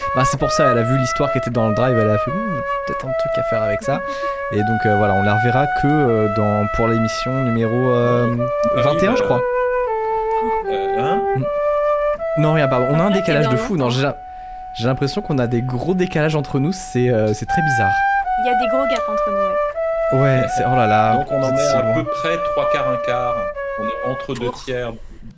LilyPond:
\new Staff \with { instrumentName = "flute" } { \time 4/4 \tempo 4 = 79 cis''8 dis''8 e''4 dis''4 cis''4 | e''4 cis''4 fis''2 | e''2 cis''4 d''4 | b'4 a'4 g'4 d''4 |
e''2 fis''2~ | fis''2. g''4 | fis''8 e''8 d''4 e''4 fis''4 | e''4 d''2 cis''4 | }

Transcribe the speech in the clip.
Bah, c'est pour ça, elle a vu l'histoire qui était dans le drive, elle a fait peut-être un truc à faire avec ça. Et donc euh, voilà, on la reverra que euh, dans pour l'émission numéro euh, 21, je crois. Euh, hein? Non, rien, pardon. On a un décalage de fou. Non, j'ai j'ai l'impression qu'on a des gros décalages entre nous. C'est euh, c'est très bizarre. Il y a des gros gaps entre nous, ouais. Ouais, c'est oh là là. Donc on en est à loin. peu près trois quarts, un quart. On est entre deux tiers,